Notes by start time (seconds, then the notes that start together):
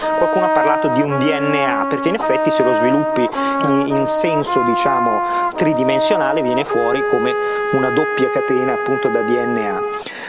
0.02 D#4
1.08 C#4
2.21 D#4
3.34 C#4
3.89 D#4
4.45 F4
5.54 D#4
6.67 G#4